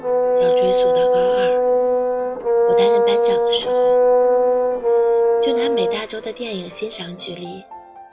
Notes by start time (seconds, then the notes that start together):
0.00 B3
2.41 A#3
3.62 B3
4.79 A#3